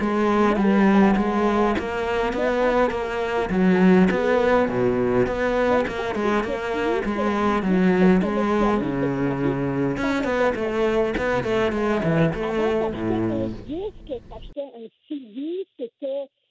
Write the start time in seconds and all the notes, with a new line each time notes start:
0.00 G#3
0.56 G3
1.16 G#3
1.78 A#3
2.32 B3
2.90 A#3
3.49 F#3
4.10 B3
4.68 B2
5.26 B3
5.87 A#3
6.15 G#3
6.43 A#3
7.05 G#3
7.62 F#3
8.22 G#3
8.81 C#3
9.97 C#4
10.24 B3
10.55 A3
11.17 B3
11.43 A3
11.72 G#3
12.03 E3
12.34 A3
12.94 A2